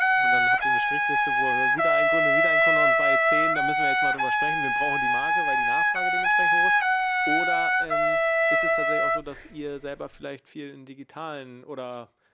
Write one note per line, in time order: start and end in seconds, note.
0.00 0.59 F#5
0.60 1.78 G#5
1.78 3.55 E5
3.55 4.14 F#5
4.17 5.95 G#5
5.95 6.24 F#5
6.24 6.81 G#5
6.81 7.85 F#5
7.89 9.23 E5